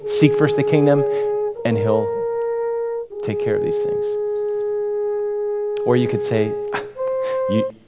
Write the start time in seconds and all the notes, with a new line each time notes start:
0.00 G#4
1.55 A#4
3.10 G#4
6.95 C5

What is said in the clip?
Seek first the kingdom, and he'll take care of these things. Or you could say, you,